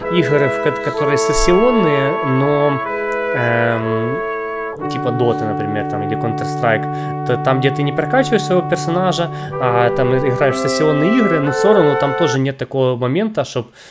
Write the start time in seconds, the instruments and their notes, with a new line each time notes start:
0.00 tuba G#3, trombone E4, horn B4, trumpet E5
0.93 tuba A3, horn A4, trumpet C#5
2.83 tuba G#3, trumpet B4, horn B4
3.80 tuba A3, horn A4, trumpet C#5
4.76 tuba D3, trombone F#4, trumpet D5
9.50 tuba G3, trombone G4, horn B4
10.46 tuba C4, horn C5, trumpet E5
11.41 tuba A3, trombone A4, trumpet F#5